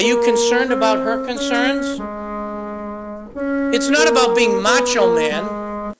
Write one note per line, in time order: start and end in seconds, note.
0.00 0.65 A#3
0.65 1.31 C4
1.34 1.97 C#4
1.97 3.29 G#3
3.34 3.95 C#4
3.95 4.61 A#3
4.63 4.96 B3
4.96 5.30 A#3
5.30 5.93 G#3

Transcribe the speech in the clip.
you concerned about her concerns? It's not about being macho man.